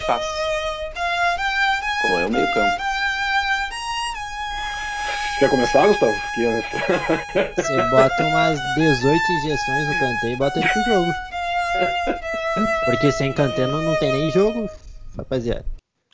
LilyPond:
\new Staff \with { instrumentName = "violin" } { \time 4/4 \tempo 4 = 130 dis''2 f''4 g''4 | gis''4 f''4 g''2 | ais''4 gis''2.~ | gis''1~ |
gis''8 e''4 f''4 fis''8 gis''8 a''8~ | a''8 gis''2 fis''4.~ | fis''8 f''2 e''4.~ | e''4 dis''2. | }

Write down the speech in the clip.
faz? Qual é o meio-campo? Quer começar, Gustavo? Porque... Você bota umas 18 injeções no Kanté e bota ele pro jogo. Porque sem Kanté não, não tem nem jogo, rapaziada.